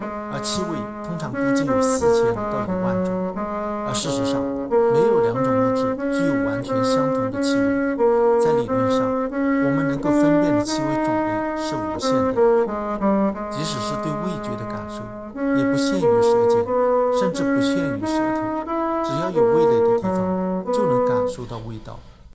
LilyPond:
\new Staff \with { instrumentName = "bassoon" } { \time 4/4 \tempo 4 = 90 gis2 cis'8 c'8 ais8 gis8 | fis4 gis4 cis4 ais4 | c'4 cis'4 c'4 cis'4 | ais4 c'4 cis'4 d'4 |
dis'2 c'8 ais8 gis8 g8 | gis2. cis'4 | ais4 b4 cis'4 dis'4 | e'4 ais4 fis4 b4 | }